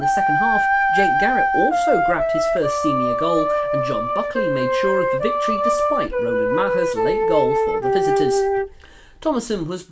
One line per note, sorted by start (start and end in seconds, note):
0.00 1.70 G5
1.70 2.14 F5
2.15 2.59 E5
2.61 4.34 D5
4.34 5.19 C5
5.19 6.06 D5
6.11 6.94 B4
6.94 7.81 A4
7.81 8.68 G4